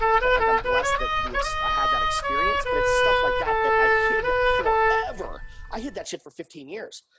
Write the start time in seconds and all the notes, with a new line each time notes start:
0.00 A4
0.21 B4
0.39 A4
0.64 B4
0.82 C#5
0.98 D#5
1.33 C#5
1.43 D#5
2.22 C#5
2.64 B4
3.45 A4
4.23 B4
4.64 A4